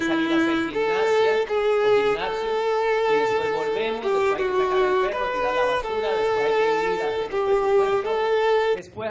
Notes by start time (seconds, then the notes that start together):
0.00 E4
0.73 A4
1.48 G#4
2.18 A4
4.02 G4
4.38 F#4
5.12 B4
5.82 A4
7.31 G4
8.04 A4